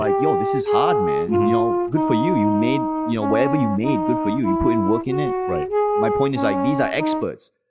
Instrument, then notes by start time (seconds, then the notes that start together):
saxophone
0.00 G4
0.63 G#4
1.26 F4
1.89 D#4
3.15 C#4
3.78 D#4
4.40 E4
5.04 F#4
5.68 G#4
6.30 C#4
6.94 D#4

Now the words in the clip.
like, yo, this is hard, man. Mhm. You know, good for you. You made, you know, whatever you made, good for you. You put in work in it. right. My point is like these are experts.